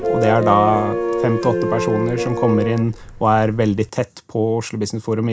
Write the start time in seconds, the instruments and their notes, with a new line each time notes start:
0.00 tuba A3, viola F4, horn C5, flute F5
0.35 tuba F3, flute D#5
0.71 tuba A#3, horn A#4, flute C#5
1.41 tuba F3, horn A4, flute C5
2.12 tuba A#3, horn A#4, flute C#5